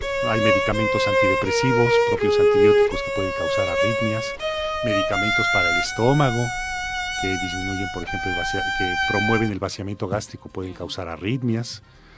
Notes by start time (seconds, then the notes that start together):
0.01 C#5
0.73 C5
1.43 A#4
2.18 G#4
2.90 C#5
4.39 D#5
5.12 F5
5.85 F#5
8.06 G5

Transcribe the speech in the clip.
Hay medicamentos antidepresivos, propios antibióticos que pueden causar arritmias. Medicamentos para el estómago, que disminuyen, por ejemplo, el vacia- que promueven el vaciamiento gástrico, pueden causar arritmias.